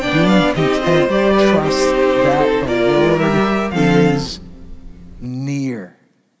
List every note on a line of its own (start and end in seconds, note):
0.00 0.56 B3
0.00 0.54 D4
0.00 0.54 D5
0.00 0.26 G5
0.27 0.53 F5
0.55 1.08 C4
0.55 0.82 D#4
0.55 0.80 G4
0.55 1.08 D#5
0.80 1.09 F4
0.80 1.33 C5
1.08 1.60 G3
1.08 1.62 G4
1.08 1.62 D5
1.34 1.60 B4
1.60 2.65 C4
1.60 2.67 D#4
1.60 2.38 G4
1.60 2.66 C5
2.38 2.64 A4
2.66 2.94 A#3
2.66 3.20 F4
2.66 3.72 A#4
2.66 3.19 D5
2.95 3.17 G#3
3.17 3.70 G3
3.17 3.72 G4
3.17 3.70 E5
3.70 4.24 F3
3.70 4.24 C4
3.70 4.26 A4
3.70 4.23 F5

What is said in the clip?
Being content trust that the Lord is near.